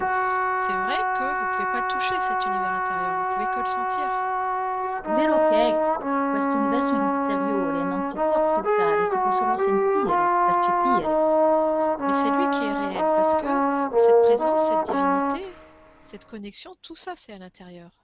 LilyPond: \new Staff \with { instrumentName = "trombone" } { \time 4/4 \tempo 4 = 125 fis'1~ | fis'1~ | fis'2~ fis'8 dis'4.~ | dis'8 cis'2.~ cis'8~ |
cis'4 dis'4 gis'4 fis'4 | g'4 f'2 dis'4~ | dis'4 cis'2 dis'4 | cis'4 ais4 dis'4 cis'4 | }